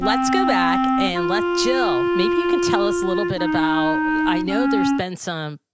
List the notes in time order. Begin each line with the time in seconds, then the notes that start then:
0.00 C4
1.12 F4
3.35 D#4
4.45 C#4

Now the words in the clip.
Let's go back and let Jill. Maybe you can tell us a little bit about. I know there's been some